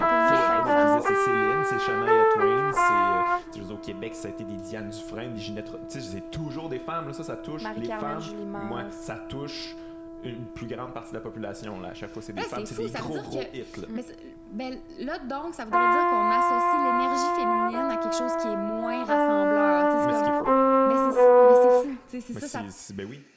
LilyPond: \new Staff \with { instrumentName = "trombone" } { \time 4/4 \tempo 4 = 88 e'4 d'8 g'4. a'8 g'8 | f'4 e'2.~ | e'1~ | e'1~ |
e'1~ | e'2. f'4~ | f'2 e'2 | d'2 c'4 b4 | }